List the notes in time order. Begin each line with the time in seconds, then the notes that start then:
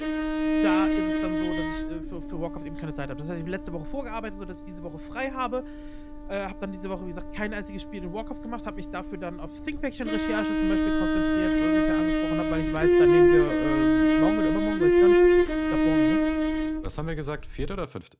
0.00 D#4
2.02 D4
10.06 D#4
12.81 F4
13.47 D#4
14.79 F4
15.47 D#4